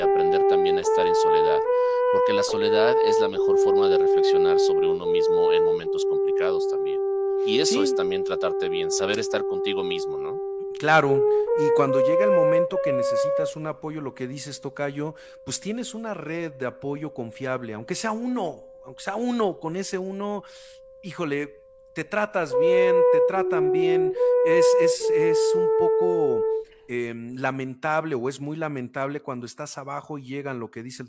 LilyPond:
\new Staff \with { instrumentName = "horn" } { \time 4/4 \tempo 4 = 72 g'4 a'4 b'4 a'4 | g'2 a'4 g'4~ | g'1~ | g'4~ g'16 gis'8 ais'8 c''4 cis''8.~ |
cis''16 c''2.~ c''8.~ | c''1~ | c''2. b'4 | fis'4 b'4 a'2 | }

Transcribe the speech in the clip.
aprender también a estar en soledad, porque la soledad es la mejor forma de reflexionar sobre uno mismo en momentos complicados también. Y eso es también tratarte bien, saber estar contigo mismo, ¿no? Claro, y cuando llega el momento que necesitas un apoyo, lo que dices, Tocayo, pues tienes una red de apoyo confiable, aunque sea uno, aunque sea uno, con ese uno, híjole, te tratas bien, te tratan bien, es, es, es un poco Em, lamentable o es muy lamentable cuando estás abajo y llegan lo que dice el